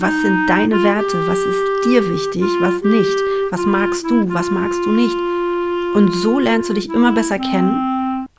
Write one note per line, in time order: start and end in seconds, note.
0.00 0.70 D#4
0.70 0.93 F4
0.96 2.37 G4
2.38 2.80 F4
2.80 3.51 G4
3.53 4.00 F4
4.00 4.24 E4
4.27 6.86 F4
6.86 7.33 E4
7.34 8.26 C4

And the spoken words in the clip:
Was sind deine Werte? Was ist dir wichtig? Was nicht? Was magst du? Was magst du nicht? Und so lernst du dich immer besser kennen